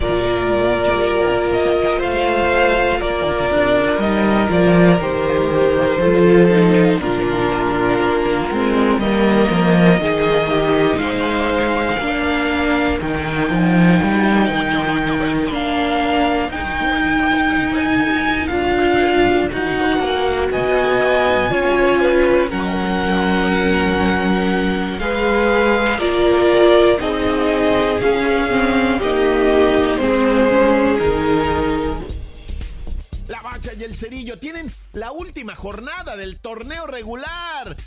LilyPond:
<<
  \new Staff \with { instrumentName = "violin" } { \time 4/4 \tempo 4 = 60 d''4. dis''8 f''4 d''4 | dis''8 d''8 c''2 ais'4~ | ais'4 dis''2 f''4~ | f''4 g''2~ g''8 f''8~ |
f''8 g''4~ g''16 gis''8. f''4 fis''8~ | fis''8 gis''2 fis''4.~ | fis''4 f''4 d''4 dis''4 | f''4 dis''4 c''4 ais'4 | }
  \new Staff \with { instrumentName = "violin" } { \time 4/4 ais'2 c''4 ais'4~ | ais'2 a'4 f'4~ | f'4 ais'4 gis'8 g'8 c''4 | ais'1~ |
ais'1~ | ais'8 dis''4 cis''8 b'8 ais'4.~ | ais'4 b'4 ais'4 gis'4~ | gis'4 g'4 gis'2 | }
  \new Staff \with { instrumentName = "viola" } { \time 4/4 f'1 | dis'8 f'8 g'4 f'8 dis'8 d'4~ | d'8 c'8 ais4 dis'2 | d'4 dis'2~ dis'8 d'8~ |
d'8 dis'2 f'4 fis'8~ | fis'4. f'4 cis'4.~ | cis'4 gis'4 f'4 dis'4 | cis'8 c'8 ais4 c'8 cis'8 dis'4 | }
  \new Staff \with { instrumentName = "cello" } { \time 4/4 ais,4 ais4 a4 ais8 d'8 | g8 f8 dis4 f4 ais,4 | ais8 gis8 g8 f8 dis4 gis4 | ais4 dis8 f8 g8 dis4 ais8~ |
ais8 dis'2 d'4 dis'8 | ais8 b4 cis'4 fis4.~ | fis4 gis4 ais4 c'4 | cis'4 dis'4 gis4 dis4 | }
>>